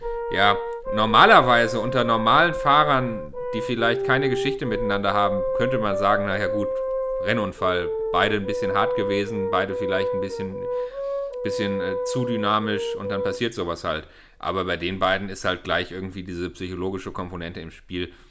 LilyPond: \new Staff \with { instrumentName = "horn" } { \time 4/4 \tempo 4 = 143 ais'2 c''8 ais'8 c''4~ | c''1 | b'4 g'2 b'4 | c''2 d''4 c''4~ |
c''2 a'2 | b'2 ais'4 b'4~ | b'8 ais'8 b'4 cis''4 b'4~ | b'2 ais'4 b'4 | }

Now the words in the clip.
ja, normalerweise unter normalen Fahrern, die vielleicht keine Geschichte miteinander haben, könnte man sagen, naja gut, Rennunfall, beide ein bisschen hart gewesen, beide vielleicht ein bisschen, bisschen äh, zu dynamisch und dann passiert sowas halt. Aber bei den beiden ist halt gleich irgendwie diese psychologische Komponente im Spiel.